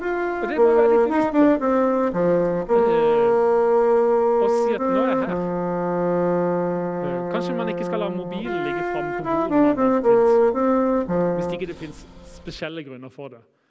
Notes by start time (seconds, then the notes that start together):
0.00 F4
0.56 A#3
1.08 D#4
1.32 D4
1.59 C4
2.12 F3
2.67 A#3
4.77 C4
5.26 F3
8.43 F4
9.23 E4
9.49 D4
9.75 C4
10.02 A#3
10.52 C4
11.07 F3